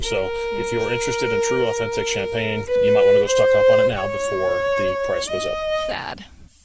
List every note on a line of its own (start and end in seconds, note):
0.02 2.66 A#4
2.67 3.25 B4
3.25 3.91 C5
3.96 5.26 C#5
5.26 5.92 D#5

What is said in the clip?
So if you are interested in true, authentic champagne, you might want to go stock up on it now before the price goes up. Sad.